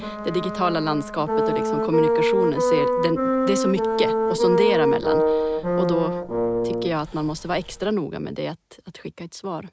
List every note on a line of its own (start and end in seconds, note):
0.00 1.25 G#3
1.26 1.88 A3
1.90 2.53 A#3
2.53 3.14 B3
3.14 3.76 C4
3.76 4.37 A3
4.37 4.99 A#3
5.02 5.62 D#3
5.62 6.24 F3
6.28 6.90 A#2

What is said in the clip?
det digitala landskapet och liksom kommunikationen, ser, den, det är så mycket att sondera mellan. Och då tycker jag att man måste vara extra noga med det, att, att skicka ett svar.